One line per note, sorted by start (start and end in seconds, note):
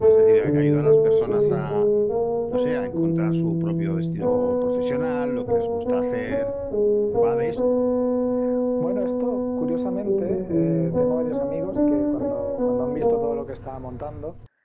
0.00 0.42 A3
0.44 0.83 D3
0.83 1.25 A3
1.27 1.48 G#3
1.48 1.69 F#3
1.69 2.09 G#3
2.09 2.51 A#3
2.51 2.92 B3
2.92 4.18 E3
4.21 5.47 B3
5.47 5.85 A#3
5.85 6.27 B3
6.29 6.71 C#4
6.71 7.13 G#3
7.13 7.55 A#3
7.56 10.04 B3
10.04 10.25 G3
10.28 10.49 F#3
10.49 10.91 E3
10.93 11.31 B3
11.31 11.73 C#4
11.75 12.17 D4
12.19 12.57 C#4
12.57 12.99 B3
13.01 13.42 A#3